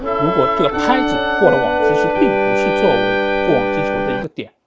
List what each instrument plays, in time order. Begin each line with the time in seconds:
0.00 tuba C#4, trombone E4, clarinet A4, oboe E5
0.72 trombone D4, tuba D4, oboe F#5
1.09 tuba C#4
1.42 tuba B3, clarinet B4
1.78 tuba A3
2.14 tuba G3, oboe G5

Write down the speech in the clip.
如果这个拍子过了网，其实并不是作为过网击球的一个点。